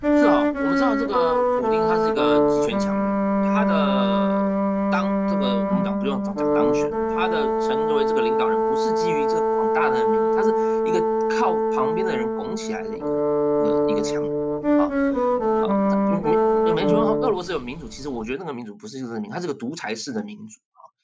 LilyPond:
\new Staff \with { instrumentName = "bassoon" } { \time 4/4 \tempo 4 = 111 d'4 cis'4 b4 a4 | d4 g2.~ | g2.~ g8. d16~ | d8. a2.~ a16~ |
a1~ | a1 | d2. d'8 cis'8 | b8 a8 g4 a4 d4 | }